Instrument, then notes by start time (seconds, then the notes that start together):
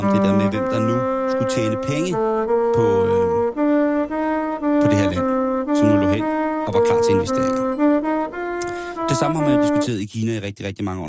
bassoon
0.00 G3
0.51 C4
2.11 A3
2.46 A#3
3.55 D4
4.09 D#4
4.61 D4
5.14 C4
5.65 D4
6.17 D#4
6.72 A#3
7.25 C4
7.76 D4
8.02 D#4
8.32 F4
8.95 E4
9.37 D4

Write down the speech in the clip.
om det der med, hvem der nu skulle tjene penge på, øh, på det her land, som nu lå hen og var klar til investeringer. Det samme har man jo diskuteret i Kina i rigtig, rigtig mange år.